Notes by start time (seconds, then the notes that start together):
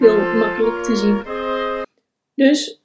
0.00 F3 F4 A4 C5
0.60 A#3 A#4 C#5
1.24 C4 G#4 C5 D#5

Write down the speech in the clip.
heel makkelijk te zien. Dus,